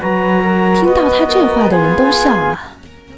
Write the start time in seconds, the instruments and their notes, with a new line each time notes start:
0.00 cello F#3, trombone F#4, flute B4, clarinet A#5
0.44 flute A#4
0.84 cello B3, flute B4, clarinet D#5
1.28 flute A#4
1.70 trombone F4, flute G#4, clarinet G#5